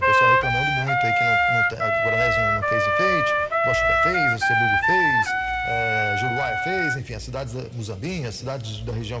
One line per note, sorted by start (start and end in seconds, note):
0.01 0.42 C5
0.42 0.86 G5
0.86 1.74 F5
1.79 2.61 E5
2.61 3.48 D5
3.50 4.13 E5
4.13 4.35 F5
4.40 4.82 G5
4.82 5.25 A5
5.25 6.99 F#5